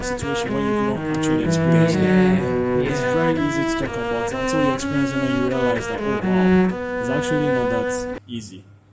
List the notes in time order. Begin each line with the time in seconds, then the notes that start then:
0.00 B3
0.21 A#3
0.48 G#3
0.95 D#3
1.45 E3
1.92 F#3
2.37 B2
2.89 B3
3.36 E4
3.86 A#3
4.32 C4
4.79 C#4
5.51 B3
5.78 A#3
5.98 G#3
6.22 F#3
6.70 B3